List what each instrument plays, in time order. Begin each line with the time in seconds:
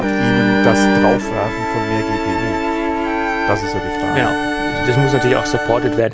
0.00 cello G3 D4, flute A#4, violin G5
1.19 cello C#4 E4, flute A4, violin A5
3.04 violin G5
3.61 cello D4, violin F#5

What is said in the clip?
bringt ihnen das Draufwerfen von mehr GPU? Das ist ja die Frage. Genau, das muss natürlich auch supported werden.